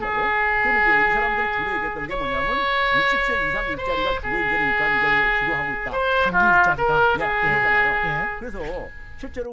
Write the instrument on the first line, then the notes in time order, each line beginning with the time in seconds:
oboe
0.00 G#4
2.09 C#5
3.77 C5
4.22 G#4
5.92 C5
6.32 F4
6.78 A#4
7.19 G#4